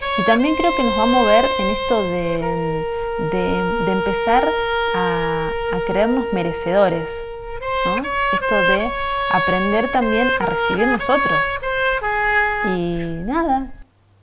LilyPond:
\new Staff \with { instrumentName = "oboe" } { \time 4/4 \tempo 4 = 150 cis''4 c''2.~ | c''2 ais'2~ | ais'1~ | ais'1~ |
ais'2. c''4 | cis''4 c''4 cis''2~ | cis''4 c''4 ais'4 gis'8 cis''8~ | cis''4 c''4 gis'2 | }